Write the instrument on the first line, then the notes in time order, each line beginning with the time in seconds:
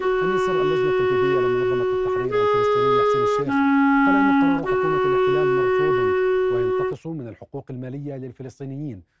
clarinet
0.00 F#4
2.29 G#4
3.45 C#4
4.63 F#4